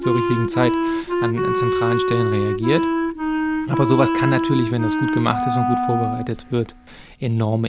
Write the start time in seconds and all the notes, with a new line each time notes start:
0.00 F4
0.50 E4
1.07 F4
1.33 F#4
2.59 E4
3.14 D#4
3.69 E4
4.74 D#4
5.25 B3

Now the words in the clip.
zur richtigen Zeit an zentralen Stellen reagiert. Aber sowas kann natürlich, wenn das gut gemacht ist und gut vorbereitet wird, enorme